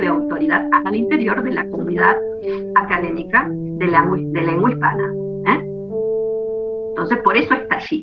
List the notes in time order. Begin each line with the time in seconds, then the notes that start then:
0.00 D4
0.97 G3
1.94 A3
2.41 G3
2.94 F#3
3.41 E3
3.92 D3
4.92 G3
5.89 A3